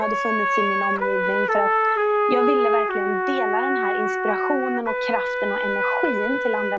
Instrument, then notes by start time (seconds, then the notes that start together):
trumpet
0.00 C#5
0.99 B4
1.48 A4
1.96 G#4
2.89 F#4
4.86 B4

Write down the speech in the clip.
hade funnits i min omgivning. För att jag ville verkligen dela den här inspirationen och kraften och energin till andra